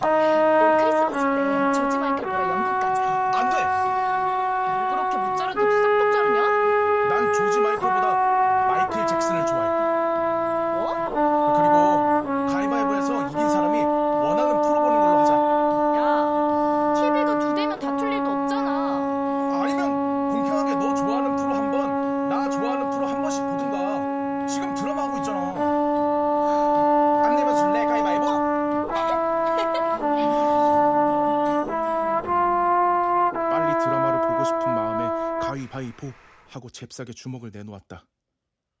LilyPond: \new Staff \with { instrumentName = "trombone" } { \time 4/4 \tempo 4 = 54 dis'4 cis'4 fis'2~ | fis'4 gis'2 fis'4 | e'2 d'4 cis'4 | d'1 |
cis'1~ | cis'2. d'4~ | d'2 e'4 d'4~ | d'8 e'8 f'4 e'2 | }